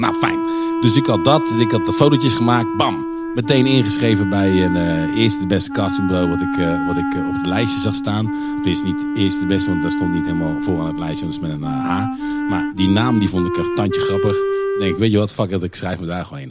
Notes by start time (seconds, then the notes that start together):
0.00 E4
3.40 D4
5.66 C#4
8.21 D4
11.60 C4
12.16 D4
12.73 D#4
13.33 F4
13.87 G4